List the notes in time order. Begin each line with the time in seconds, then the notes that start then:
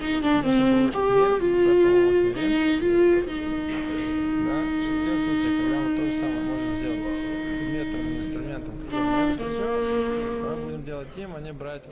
0.00 D#4
0.22 D4
0.42 C4
0.93 G4
1.40 F4
2.35 D#4
2.80 F4
3.26 D#4
8.91 D4
9.38 A#3